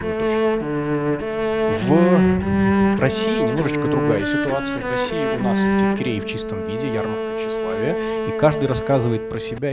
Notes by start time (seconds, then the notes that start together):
0.01 A3
0.60 D3
1.20 A3
1.80 F#3
2.41 G3
2.97 A3
3.59 D3
4.19 D4
4.51 C#4
4.81 B3
5.08 A3
5.39 G3
5.96 A3